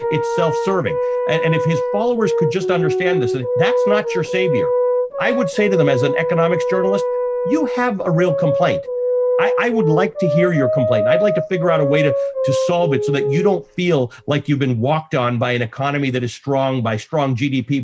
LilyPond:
\new Staff \with { instrumentName = "horn" } { \time 4/4 \tempo 4 = 141 ais'2 b'2~ | b'4 ais'4 fis'2 | b'4. ais'8 b'2 | cis''4 b'2.~ |
b'2~ b'8. cis''4~ cis''16~ | cis''8. b'2 a'4 d''16~ | d''8. dis''2~ dis''16 cis''4~ | cis''4 c''4 gis'2 | }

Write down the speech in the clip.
It's self serving. And, and if his followers could just understand this, that that's not your savior. I would say to them as an economics journalist, you have a real complaint. I, I would like to hear your complaint. I'd like to figure out a way to, to solve it so that you don't feel like you've been walked on by an economy that is strong, by strong GDP,